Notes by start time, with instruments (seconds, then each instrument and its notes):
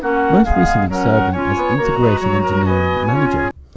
0.00 bassoon A#3, clarinet C#4, oboe F#4, flute F#5
0.44 bassoon G#3, clarinet B3, oboe G#4, flute F5
0.89 bassoon F#3, clarinet C#4, oboe A#4, flute F#5
1.32 bassoon C#4, clarinet F4, oboe C#5, flute G#5
1.56 bassoon B3
1.76 bassoon A#3, clarinet F#4, flute A#5
1.99 bassoon G#3, oboe B4
2.20 bassoon F#3, oboe C#5
2.43 oboe A#4
2.65 bassoon B3, oboe D#5, flute G#5
3.06 bassoon C#4, clarinet F4, oboe C#5
3.30 oboe G#4